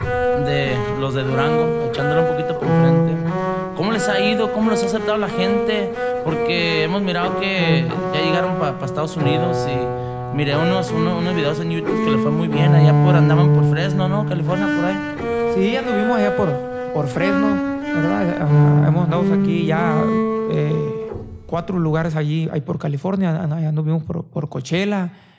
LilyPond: \new Staff \with { instrumentName = "double bass" } { \time 4/4 \tempo 4 = 91 b4 gis4 ais4 b4 | e4 fis4 b4 ais8 gis8 | ais4 b8 ais8 gis4 fis8 e8 | fis2 b,2 |
b8 a8 gis4 a4 d4~ | d2 d'4 ais4 | b2 cis'4 d'4 | d4 g4 a2 | }